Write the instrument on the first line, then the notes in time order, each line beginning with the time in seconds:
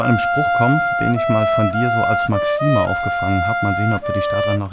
clarinet
0.00 F5
1.15 E5
1.71 F5
2.30 D5
2.58 D#5
2.86 F5
4.01 D5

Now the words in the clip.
einem Spruch komme, den ich mal von dir so als Maxime aufgefangen habe, mal sehen, ob du dich daran noch